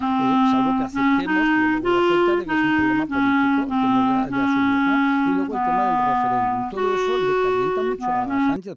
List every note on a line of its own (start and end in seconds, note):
0.00 0.89 C4
0.92 1.22 C#4
1.24 1.81 D#4
1.81 2.42 F4
2.45 3.06 D#4
3.07 3.66 C#4
3.66 4.27 C4
4.28 5.50 C#4
5.50 6.72 B3
6.73 7.96 F#4
7.97 8.25 B3
8.25 8.56 C#4